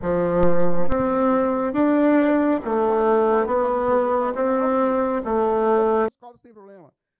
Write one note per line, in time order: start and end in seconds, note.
0.02 0.88 F3
0.88 1.73 C4
1.73 2.60 D4
2.64 3.46 A3
3.46 4.33 B3
4.34 5.21 C4
5.24 6.08 A3